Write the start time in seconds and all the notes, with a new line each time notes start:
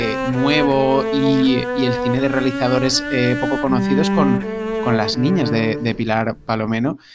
0.00 C4
0.34 B3
0.72 A3
1.45 B3
2.19 C#4
2.92 D4
3.67 G3
4.41 A3
5.13 D3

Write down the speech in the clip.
nuevo y, y el cine de realizadores poco conocidos con, con Las Niñas de, de Pilar Palomeno,